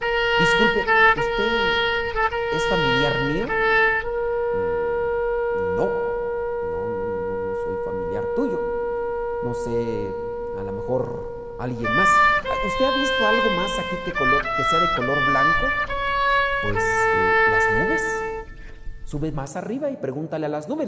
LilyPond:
\new Staff \with { instrumentName = "oboe" } { \time 4/4 \tempo 4 = 104 ais'4. a'8 ais'4.~ ais'16 a'16 | ais'2 a'4 ais'4~ | ais'1~ | ais'1~ |
ais'1~ | ais'8 d''4 c''2~ c''8~ | c''8 d''8 e''4 d''4. cis''8~ | cis''4 a'2. | }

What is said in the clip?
Disculpe, ¿usted es familiar mío? Mm, no, no, no, no, no, no soy familiar tuyo. No sé, a lo mejor alguien más. ¿Usted ha visto algo más aquí que, color, que sea de color blanco? Pues eh, las nubes. Sube más arriba y pregúntale a las nubes.